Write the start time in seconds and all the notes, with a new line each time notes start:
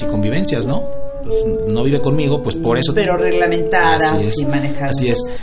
0.00 D4
0.64 C#4
1.27 A3
1.91 B3
2.51 E3
3.15 A3
4.43 D4
4.74 C#4
5.07 B3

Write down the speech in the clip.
y convivencias, ¿no? Pues, no vive conmigo, pues por eso Pero es. y manejadas. Así es.